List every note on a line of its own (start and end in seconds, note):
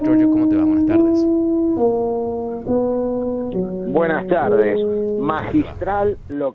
0.00 0.88 D#4
0.89 1.76 E4
1.76 2.65 A#3
2.67 3.53 B3
3.53 4.41 F#3
4.42 5.30 G#3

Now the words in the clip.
Giorgio, ¿cómo te va? Buenas tardes. Buenas tardes. Magistral lo